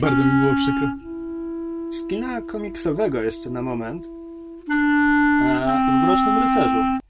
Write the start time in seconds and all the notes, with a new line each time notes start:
0.03 C#4
0.96 E4
4.67 D4
5.64 C4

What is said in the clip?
Bardzo mi było przykro. Z kina komiksowego jeszcze na moment. E, w Mrocznym Rycerzu